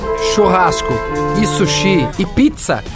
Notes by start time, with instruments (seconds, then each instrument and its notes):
0.00 tuba A3, trombone E4, horn A4, trumpet C5
1.08 tuba D3, trombone F4
1.62 trombone D4